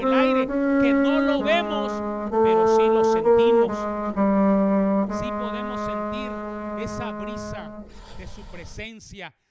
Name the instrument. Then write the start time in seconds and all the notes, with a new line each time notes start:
bassoon
0.00 C4
0.47 C#4
1.38 G#3
2.30 A3
3.23 A#3
3.66 G#3
4.15 G3
5.08 G#3